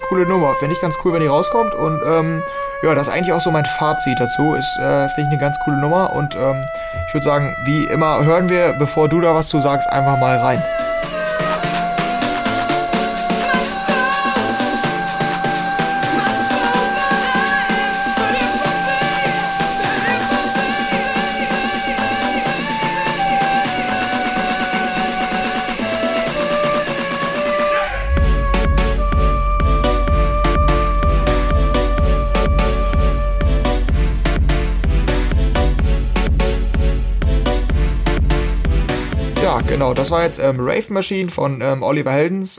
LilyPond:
\new Staff \with { instrumentName = "flute" } { \time 4/4 \tempo 4 = 57 c''4 d''4 cis''4 fis''4~ | fis''2 e''2~ | e''4 f''4 e''8 dis''8 f''4~ | f''4 g''2.~ |
g''1~ | g''4. a''8 g''8 fis''4.~ | fis''8 e''8 d''8 cis''8 d''8 cis''4 d''8~ | d''1 | }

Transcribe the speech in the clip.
coole Nummer. Fände ich ganz cool, wenn die rauskommt. Und ähm, ja, das ist eigentlich auch so mein Fazit dazu. Ist, äh, finde ich eine ganz coole Nummer. Und ähm, ich würde sagen, wie immer, hören wir, bevor du da was zu sagst, einfach mal rein. Genau, das war jetzt ähm, Rave Machine von ähm, Oliver Heldens.